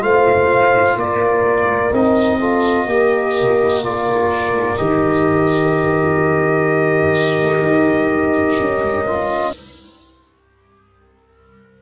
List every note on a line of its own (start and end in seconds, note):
0.00 0.96 A3
0.00 1.90 F4
0.00 0.98 C5
0.00 0.98 F5
0.96 1.91 A#3
0.96 2.39 A#4
0.96 1.94 D5
1.92 2.85 C4
1.92 2.40 D#4
1.92 3.84 D#5
2.39 2.87 F4
2.39 2.87 A4
2.85 4.75 A#3
2.85 3.83 G4
2.85 9.53 A#4
3.83 4.77 F4
3.83 4.77 D5
4.77 7.61 D#3
4.77 9.05 G4
4.77 9.53 D#5
7.61 8.56 D#4
8.60 9.53 C#4
9.07 9.53 F4